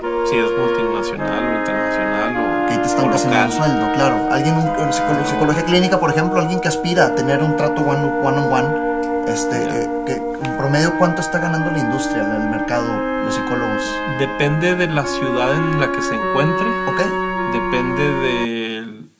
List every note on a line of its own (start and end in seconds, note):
0.00 1.16 A#3
0.00 1.15 F4
0.00 1.17 A#4
0.00 1.16 C#5
1.16 2.32 C4
1.16 2.31 D#4
1.16 2.88 G#4
1.16 2.32 D#5
2.32 3.47 D4
2.32 3.47 F4
2.32 3.48 F5
2.88 4.62 A#4
3.47 4.63 D#4
3.47 6.94 D#4
3.47 4.62 F#5
4.62 5.79 G#3
4.62 5.77 B4
4.62 5.18 F5
5.18 5.46 F#5
5.50 5.79 G#5
5.77 6.93 D#3
5.77 12.69 A#4
5.77 6.94 F#5
6.93 10.39 A#3
6.93 10.41 D4
6.93 10.39 F5
10.39 11.54 D#4
10.39 15.01 D#4
10.39 12.70 G5
11.57 12.70 D4
12.70 13.84 C4
12.70 15.01 C5
12.70 16.17 G#5
13.84 15.00 G#3
15.01 16.18 C#4
15.01 16.16 F4
15.01 18.45 C#5
16.17 18.45 F#3
16.17 17.33 F#4
16.17 18.45 A#5
17.34 18.45 F4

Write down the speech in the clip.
si es multinacional o internacional o, que te estancas en un sueldo, claro. Alguien, un, un psicolo- Pero- psicología clínica, por ejemplo, alguien que aspira a tener un trato one, one on one, este, eh, que en promedio, ¿cuánto está ganando la industria, el mercado, los psicólogos? depende de la ciudad en la que se encuentre ¿Ok? depende de,